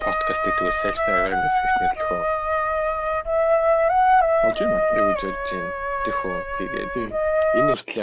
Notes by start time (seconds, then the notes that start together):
0.00 D#5
0.96 E5
1.29 F#5
1.95 D#5
3.24 E5
3.89 F#5
4.21 E5
4.54 D#5
5.15 C#5
7.10 D#5